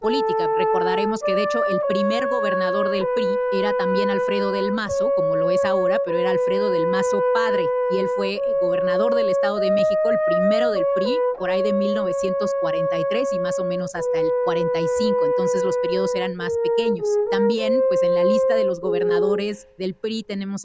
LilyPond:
\new Staff \with { instrumentName = "horn" } { \time 4/4 \tempo 4 = 99 a'2 d''4 cis''4~ | cis''4 b'2. | cis''2 b'2~ | b'4.~ b'16 cis''2 dis''16~ |
dis''4.~ dis''16 cis''8 b'8 cis''4~ cis''16~ | cis''2. b'4~ | b'2. ais'4 | gis'8 ais'8 c''2 gis'4 | }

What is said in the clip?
política. Recordaremos que de hecho el primer gobernador del PRI era también Alfredo del Mazo, como lo es ahora, pero era Alfredo del Mazo padre. Y él fue gobernador del Estado de México, el primero del PRI, por ahí de 1943 y más o menos hasta el 45. Entonces los periodos eran más pequeños. También, pues en la lista de los gobernadores del PRI tenemos